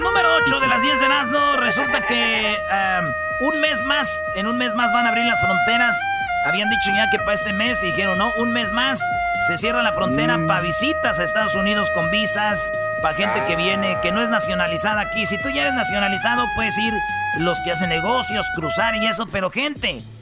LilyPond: \new Staff \with { instrumentName = "trumpet" } { \time 4/4 \tempo 4 = 100 ais'4 c''4 d''2 | dis''1 | f''2 g''8 f''8 g''4 | dis''2. f''4 |
dis''1~ | dis''1~ | dis''4 e''4 fis''4 gis''4~ | gis''4 fis''2 e''4 | }